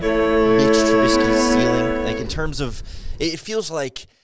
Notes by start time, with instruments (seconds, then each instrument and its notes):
0.00 viola A3, cello A3, violin E4 C#5
1.10 viola B3